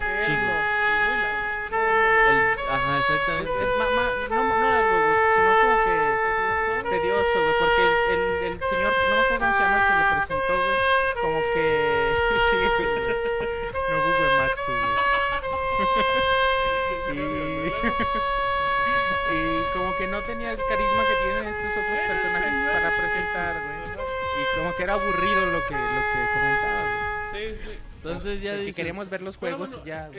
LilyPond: \new Staff \with { instrumentName = "oboe" } { \time 4/4 \tempo 4 = 70 gis'2 a'4 cis''4 | b'4 a'2. | ais'2 c''4 g'4 | c''4 ais'2. |
c''4 cis''4 c''2 | cis''1 | c''4 gis'2. | c''4 cis''4 gis'2 | }